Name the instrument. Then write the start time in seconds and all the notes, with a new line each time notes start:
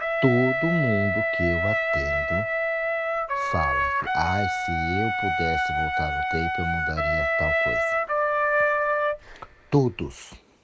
trumpet
0.00 E5
3.28 C#5
4.05 F#5
6.96 E5
8.08 D5